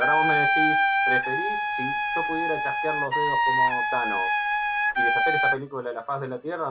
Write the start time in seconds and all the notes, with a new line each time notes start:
0.00 G5
1.22 G#5
3.10 A#5
3.70 G#5
4.94 G5